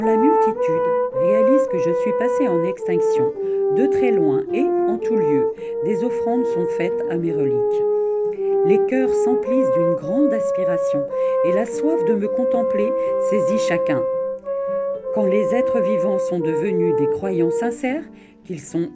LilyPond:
\new Staff \with { instrumentName = "horn" } { \time 4/4 \tempo 4 = 108 a'4 b'4 c''4 b'4~ | b'4 a'4 g'2 | f'4 a'4 ais'2~ | ais'4 gis'2 g'4 |
gis'4 c''4 cis''2 | c''4 ais'4 c''2~ | c''2 cis''4 c''4~ | c''4. ais'8 a'4 ais'4 | }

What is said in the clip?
la multitude réalise que je suis passé en extinction, de très loin et en tout lieu, des offrandes sont faites à mes reliques. Les cœurs s'emplissent d'une grande aspiration et la soif de me contempler saisit chacun. Quand les êtres vivants sont devenus des croyants sincères, qu'ils sont